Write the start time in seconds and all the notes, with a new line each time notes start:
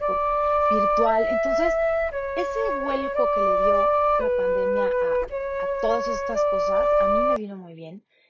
0.00 D5
1.05 E5
2.11 C#5
3.14 D5
4.19 B4
5.30 C#5
6.34 D5